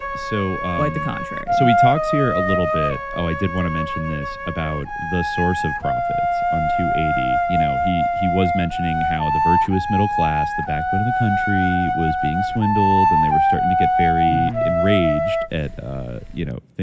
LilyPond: \new Staff \with { instrumentName = "flute" } { \time 4/4 \tempo 4 = 124 cis''2. f''4 | dis''2 cis''2~ | cis''2 gis''2 | f''1~ |
f''2 fis''4 a''4 | gis''2 fis''2~ | fis''2 a''4. g''8 | fis''2 e''2 | }